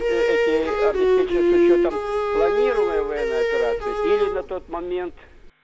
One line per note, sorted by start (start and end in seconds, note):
0.00 0.64 A#4
0.65 0.94 G#4
0.94 1.26 F#4
1.29 1.90 F4
1.90 3.16 G#4
3.16 3.80 A#4
3.80 4.44 G#4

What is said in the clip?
эти обеспечено с учетом планируемой военной операции или на тот момент,